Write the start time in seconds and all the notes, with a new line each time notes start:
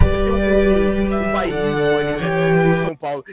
0.00 G3 G4 B4 D5
1.10 E5
1.47 D3 A4 D5 F#5
2.19 E3 G4 C#5 G5
2.54 B4